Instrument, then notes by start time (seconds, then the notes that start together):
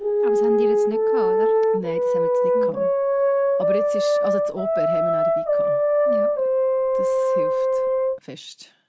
horn
0.00 G#4
0.90 A4
1.83 B4
2.74 C#5
3.60 D5
4.56 E5
5.46 D5
6.36 C5